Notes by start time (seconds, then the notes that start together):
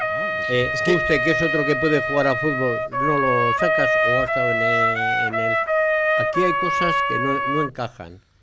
0.00 D#5
2.91 C#5
3.58 D#5
4.27 E5
4.95 F#5
5.32 E5
5.66 D#5
6.33 C#5